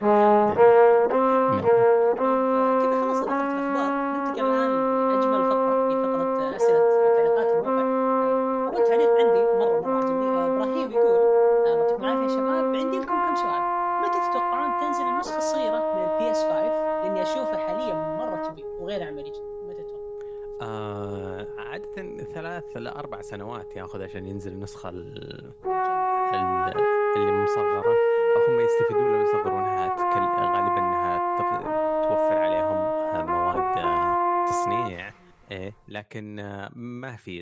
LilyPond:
\new Staff \with { instrumentName = "trombone" } { \time 4/4 \tempo 4 = 55 gis8 ais8 c'8 ais8 c'4 cis'4 | c'2 ais4 c'4 | ais4 c'4 ais4 c'4 | f'2 dis'2~ |
dis'4 gis'2.~ | gis'2.~ gis'8 fis'8~ | fis'8 gis'4 ais'4 gis'8 fis'8 f'8~ | f'4 dis'4. f'16 fis'16 f'4 | }